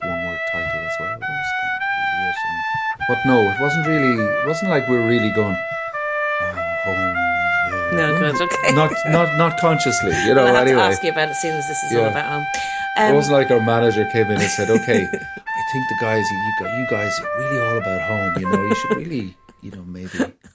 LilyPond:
\new Staff \with { instrumentName = "trumpet" } { \time 4/4 \tempo 4 = 101 e''2 fis''4 g''4 | a''4 g''4 fis''8 e''8 d''8 e''8~ | e''2 d''4 e''4 | f''4 d''4 c''4 e''4 |
f''4 g''2.~ | g''1~ | g''2 a''2 | e''4 d''4 e''4 c''4 | }